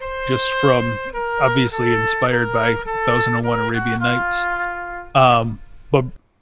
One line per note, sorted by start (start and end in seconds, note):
0.00 1.13 C5
1.13 1.70 A#4
1.71 2.29 A4
2.30 2.85 A#4
2.85 3.42 A4
3.43 3.71 A#4
3.73 3.99 F#4
3.99 5.13 F4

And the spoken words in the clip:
just from obviously inspired by 1001 Arabian Nights. Um, but